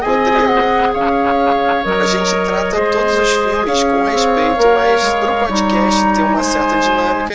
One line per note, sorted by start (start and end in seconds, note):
0.00 0.94 C4
0.00 1.83 G#4
0.00 0.91 D#5
0.00 0.46 G#5
0.46 0.92 F#5
0.93 1.85 C#4
0.93 2.75 C#5
0.93 1.84 F5
1.84 2.75 F#3
1.84 2.73 A#4
1.84 3.66 D#5
2.73 3.66 G#3
2.73 4.54 G#4
2.73 3.66 C5
3.66 4.11 C#4
3.66 6.36 C#5
3.66 5.48 F5
4.12 4.57 C4
4.56 5.01 A#3
4.56 5.47 A#4
5.01 5.46 G#3
5.48 6.39 G3
5.48 7.30 D#4
5.48 6.39 A#5
6.36 7.30 G#3
6.36 7.27 C5
6.36 7.30 G#5